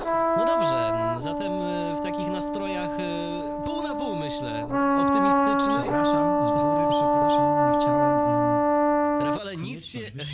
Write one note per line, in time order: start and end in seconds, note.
0.00 1.18 E4
1.18 4.69 D4
4.69 5.87 C#4
5.88 9.39 D4